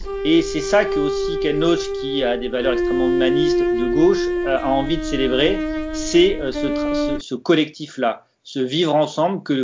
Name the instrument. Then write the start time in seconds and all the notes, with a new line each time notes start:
viola
0.04 G4
2.60 F4
4.55 D#4
6.53 D4